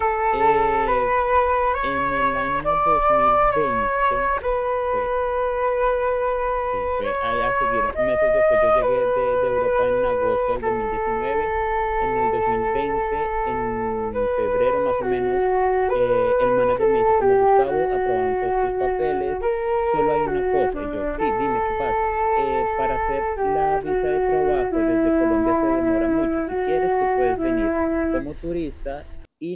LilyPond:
\new Staff \with { instrumentName = "flute" } { \time 4/4 \tempo 4 = 68 a'4 b'4 cis''4 d''4 | cis''4 b'2. | cis''4 dis''4 b'2 | a'1 |
b'4 fis'4 b'4 a'8 g'8 | fis'2 ais'4 fis'8 d'8 | a'2~ a'8 g'8 fis'4 | e'2 fis'4 e'4 | }